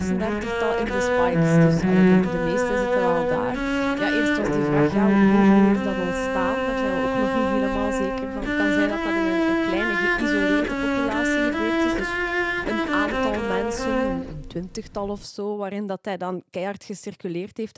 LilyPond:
\new Staff \with { instrumentName = "cello" } { \time 4/4 \tempo 4 = 135 fis8 gis8 ais4 b4 e4 | fis4 b2. | cis'4 d'4 d4 g4~ | g4 c'2.~ |
c'2. d'4 | e'2 f'4 d'4 | cis'4 d'4 e'4 f'4~ | f'8 e'8 d'8 c'8 ais4 c'4 | }